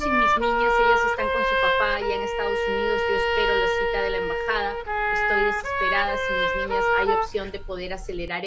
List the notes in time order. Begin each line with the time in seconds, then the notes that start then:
0.00 D5
0.40 A#4
1.17 C5
2.00 A#4
4.86 G#4
5.64 C#5
6.06 C5
6.69 A#4
7.06 A4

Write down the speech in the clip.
sin mis niñas, ellas están con su papá allá en Estados Unidos, yo espero la cita de la embajada, estoy desesperada sin mis niñas, ¿hay opción de poder acelerar